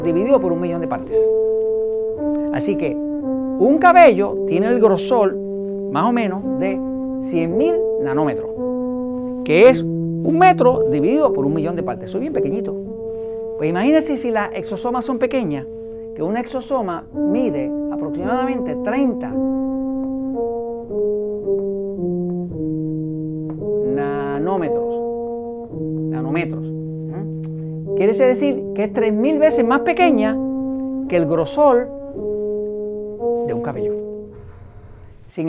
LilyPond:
\new Staff \with { instrumentName = "tuba" } { \time 4/4 \tempo 4 = 56 c'4 a4 d'4 c'4 | g2 c'4 a4 | b4 e4 a8 g8 fis8 g8 | a1 |
d'4 b4 c'4 ais8 gis8 | g8 f8 dis4 gis4 ais4 | dis2 g4 gis8 ais8 | c'4 cis'4 gis4 ais8 gis8 | }